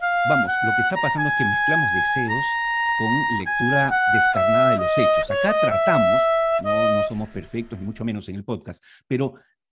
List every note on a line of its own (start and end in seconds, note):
0.00 0.46 F5
0.46 0.92 F#5
0.94 1.16 A#5
1.16 2.27 G#5
2.27 3.42 A#5
3.45 3.90 G#5
3.90 4.34 F#5
4.34 4.78 E5
4.78 5.23 D#5
5.28 5.47 C#5
5.47 5.69 D#5
5.69 6.61 E5
6.63 7.09 D#5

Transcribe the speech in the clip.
vamos, lo que está pasando es que mezclamos deseos con lectura descarnada de los hechos. Acá tratamos, no, no somos perfectos, ni mucho menos en el podcast, pero